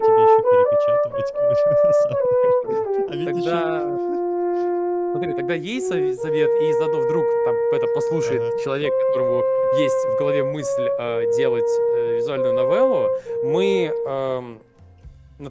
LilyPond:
\new Staff \with { instrumentName = "horn" } { \time 4/4 \tempo 4 = 136 a'4 b'8 d''4 cis''8 d''4~ | d''8. cis''16 b'4 a'8 g'8 f'4~ | f'1~ | f'4 fis'4 ais'2~ |
ais'1 | c''1 | cis''4 ais'2. | c''2 ais'2 | }